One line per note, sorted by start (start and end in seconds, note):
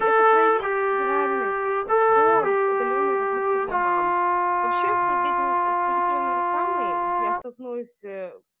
0.00 0.60 A4
0.62 1.86 G4
1.89 2.43 A4
2.43 3.67 G4
3.70 7.41 F4